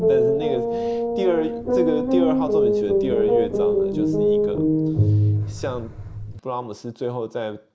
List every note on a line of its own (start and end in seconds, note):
0.00 0.40 A3
0.40 1.64 A#3
1.67 2.07 B3
2.07 2.46 C4
2.46 2.87 G#3
2.88 3.09 G3
3.10 3.27 G#3
3.27 3.48 A#3
3.52 3.72 G#3
3.72 3.92 G3
3.92 4.12 D#3
4.12 4.53 G#3
4.54 4.95 D#3
4.96 5.37 G#2